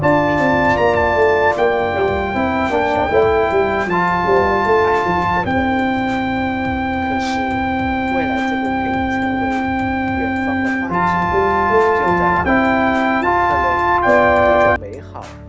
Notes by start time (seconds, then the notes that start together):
0.00 D4 F4 D5 A5
0.38 C4
0.77 A#3 A#5
0.94 A5
1.14 A3
1.57 A#3 G5
1.96 G3
2.30 C4 E4 C5
2.69 A#3 D4
3.09 A3 E4
3.51 G3
3.86 F3 F4 A5
4.26 G3
4.65 A3
5.05 F3
5.44 C4 E4 G5
10.88 F3 F4 A5
11.31 G3
11.69 A3
12.04 F3
12.44 C4 E4 G5
13.21 F4 A5
14.02 B3 D5 G5